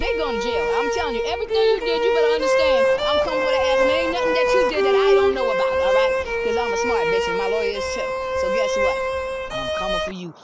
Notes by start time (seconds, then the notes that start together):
0.00 A#4
1.48 A4
1.80 A#4
2.39 C5
2.97 D5
3.25 C5
4.13 B4
4.74 G4
5.36 C5
6.24 A#4
7.73 C5
9.50 D#5